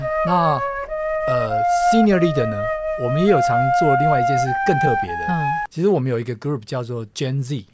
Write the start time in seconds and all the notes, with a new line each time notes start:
0.00 D#5
0.26 C#5
0.87 D#5
1.48 F5
2.09 D#5
3.26 F5
4.45 G5
5.06 G#5